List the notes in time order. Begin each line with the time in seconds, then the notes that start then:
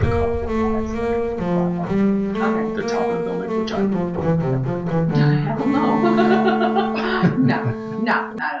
0.02 A#3
0.48 A3
0.94 A#3
1.38 F3
1.87 G3
2.34 A3
2.81 A#3
3.48 A3
3.73 G3
3.93 F3
4.22 E3
4.41 C3
4.64 F3
4.89 E3
5.10 D3
5.59 A3